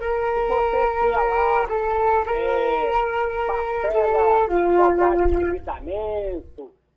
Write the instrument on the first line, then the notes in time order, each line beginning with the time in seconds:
flute
0.00 A#4
1.69 A4
2.25 A#4
3.93 A4
4.47 F4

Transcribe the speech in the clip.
se você tinha lá é, parcela cobrada de endividamento,